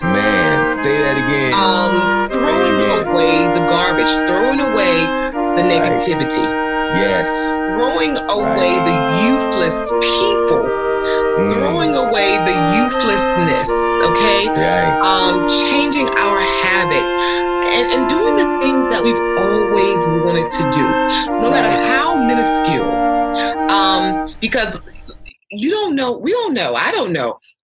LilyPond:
<<
  \new Staff \with { instrumentName = "flute" } { \time 4/4 \tempo 4 = 79 c''2 ais'4 dis''4 | f''4 g''4 gis''4 f''4 | g''2. f''4 | dis''4 d''4 dis''4. f''8 |
g''4 a''4 ais''4 g''4 | ais''2 a''2~ | a''4 ais''2 a''4 | f''4 g''4 f''4 g''4 | }
  \new Staff \with { instrumentName = "oboe" } { \time 4/4 g'4 gis'4 ais'4 c''4 | ais'2 c''4 ais'4~ | ais'2. c''4~ | c''4 ais'2. |
dis''2 d''4 ais'4~ | ais'4 c''2. | d''2. c''4 | ais'1 | }
  \new Staff \with { instrumentName = "clarinet" } { \time 4/4 dis'2~ dis'8 f'8 g'4 | f'4 dis'2 f'4 | dis'2. c'4~ | c'4 f'4 g'4. gis'8 |
ais'4 c''4 f'4 dis'4 | f'4 g'4 f'2~ | f'2. dis'4 | f'4 dis'4 ais4 dis'4 | }
  \new Staff \with { instrumentName = "bassoon" } { \time 4/4 c'8 ais8 gis4 g4 c'4 | d'4 dis'4 c'4 d'4 | dis'2. a4~ | a4 ais4 dis2 |
dis'8 d'8 c'4 ais4 dis'4 | d'4 e'4 f'4. e'8 | d'8 c'8 ais2 c'4 | d'4 dis'4 d'4 dis'4 | }
>>